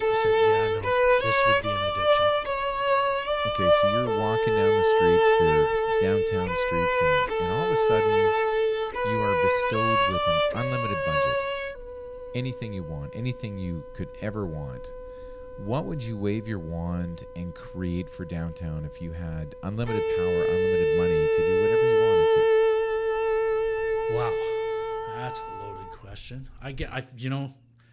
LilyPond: \new Staff \with { instrumentName = "violin" } { \time 4/4 \tempo 4 = 74 a'4 b'8 cis''8 d''4 cis''4 | d''4 a'2. | b'4 a'2 b'4 | cis''8 d''8 cis''4. b'4.~ |
b'1~ | b'1~ | b'8 a'2.~ a'8~ | a'1 | }